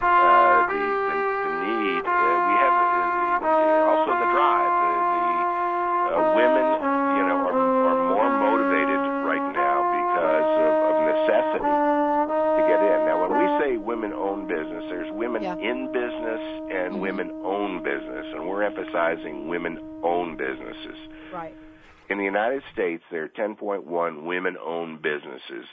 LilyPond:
\new Staff \with { instrumentName = "trombone" } { \time 4/4 \tempo 4 = 88 f'4 g'2 f'4~ | f'4 dis'4 f'2~ | f'4 dis'4 cis'4 c'4 | cis'2 f'4 dis'4~ |
dis'4 d'4 dis'4. d'8 | dis'1~ | dis'1~ | dis'1 | }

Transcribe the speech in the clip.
uh, the the the need, uh, we have uh, also the drive. The the uh, women, you know, are are more motivated right now because of of necessity to get in. Now, when we say women own business, there's women yeah. in business and mm-hmm. women own business, and we're emphasizing women own businesses. Right. In the United States, there are 10.1 women-owned businesses.